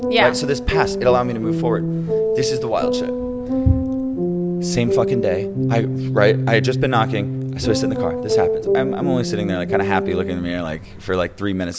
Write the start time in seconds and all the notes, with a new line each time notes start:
0.00 B3
0.69 G3
1.07 F#3
1.40 E3
2.07 A3
2.79 B3
3.48 C4
4.16 F3
4.86 G3
5.54 C3
7.64 C4
7.94 B3
8.27 A3
8.65 G3
9.00 F3
9.68 G3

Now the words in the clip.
Yeah. Right? So this past, it allowed me to move forward. This is the wild shit. Same fucking day. I right. I had just been knocking. So I sit in the car. This happens. I'm, I'm only sitting there like kind of happy looking in the mirror like for like three minutes.